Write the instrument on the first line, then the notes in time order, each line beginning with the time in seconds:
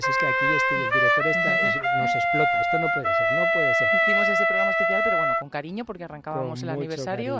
trumpet
0.02 C5
0.90 D5
1.20 E5
1.83 F5
3.03 E5